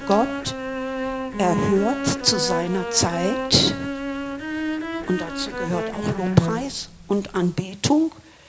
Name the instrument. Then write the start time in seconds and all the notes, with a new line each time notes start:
cello
0.00 C#4
0.44 C4
1.32 G#3
1.76 C#4
2.20 B3
2.64 A#3
3.09 C4
3.53 C#4
4.39 D#4
4.81 E4
5.06 D#4
5.28 C#4
5.50 B3
5.71 A3
5.94 G#3
6.16 F#3
6.36 E3